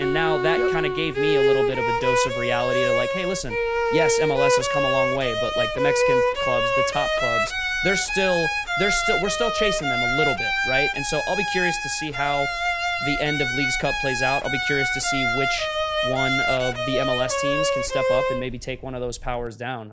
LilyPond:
\new Staff \with { instrumentName = "violin" } { \time 4/4 \tempo 4 = 104 fis'2 gis'4 ais'8 b'8 | cis''2 ais'4. b'8 | cis''4 dis''4 b'4 cis''4 | dis''8 e''8 fis''4 gis''4 f''4 |
dis''4 f''4 g''4 gis''4~ | gis''4 f''2 fis''4 | gis''4 fis''4 f''4 dis''4 | f''8. fis''16 dis''4 cis''4 c''4 | }